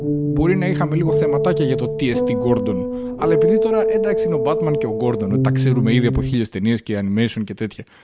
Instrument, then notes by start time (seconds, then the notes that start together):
tuba
0.00 D3
1.05 A3
2.12 B3
3.20 A3
5.29 C3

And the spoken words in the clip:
μπορεί να είχαμε λίγο θεματάκια για το TST Gordon. Αλλά επειδή τώρα εντάξει είναι ο Batman και ο Gordon, ότι τα ξέρουμε ήδη από χίλιες ταινίες και animation και τέτοια,